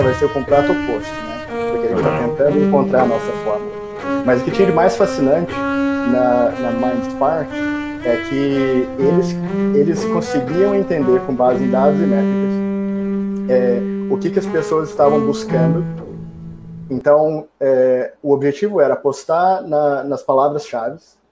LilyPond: \new Staff \with { instrumentName = "double bass" } { \time 4/4 \tempo 4 = 120 dis'4 d'4 dis'4 ais4 | dis4 g4 gis2 | cis'8 c'8 ais4 c'4 cis'4~ | cis'4 c'2 d'4 |
e'4 c'4 f4 g4 | a8 b8 c'4 fis4 g4~ | g1~ | g4 gis4 a4 e4 | }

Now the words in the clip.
vai ser o completo oposto, né? Porque a gente está uhum. tentando encontrar a nossa fórmula. Mas o que tinha de mais fascinante na, na MindSpark é que eles, eles conseguiam entender, com base em dados e métricas, é, o que, que as pessoas estavam buscando. Então, é, o objetivo era apostar na, nas palavras-chave